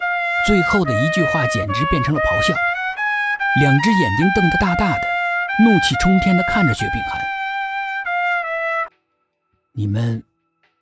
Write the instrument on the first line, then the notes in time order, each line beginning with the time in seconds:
trumpet
0.00 F5
0.85 D#5
1.67 C#5
2.14 D#5
2.55 F5
2.74 F#5
2.96 G#5
3.39 G5
3.78 A#5
4.21 G5
4.66 F5
5.48 G5
5.93 F5
6.78 G5
8.05 F5
8.43 E5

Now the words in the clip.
最后的一句话简直变成了咆哮，两只眼睛瞪得大大的，怒气冲天的看着薛品涵：“你们